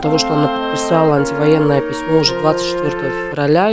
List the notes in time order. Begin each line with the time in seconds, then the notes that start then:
0.00 A3 C4 C5 F5
0.58 D#5
1.13 A#3 C#4 F4 C#5
1.67 D#4 A#4
2.23 F3 F4 C5
2.82 A4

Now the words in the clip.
того, что она подписала антивоенное письмо уже 24 февраля,